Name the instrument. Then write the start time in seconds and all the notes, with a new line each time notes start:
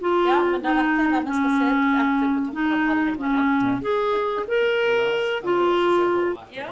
clarinet
0.00 F4
0.60 D#4
1.25 C#4
2.52 D#4
3.18 C#4
3.81 G#4
4.47 A#4
5.43 F4